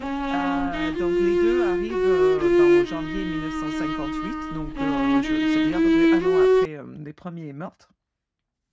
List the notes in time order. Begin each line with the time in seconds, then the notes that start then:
0.00 C#4
0.73 D#4
0.94 F4
1.90 F#4
2.41 F4
2.84 D#4
4.76 C#4
5.23 D#4
5.73 E4
6.21 F#4